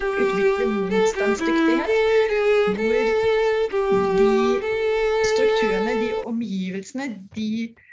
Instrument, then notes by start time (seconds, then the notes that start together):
violin
0.00 G4
0.90 A4
1.15 G4
1.39 E4
1.86 A4
2.28 G#4
2.77 A4
3.70 G4
4.61 A4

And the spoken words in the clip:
utvikle motstandsdyktighet, hvor de strukturene, de omgivelsene, de,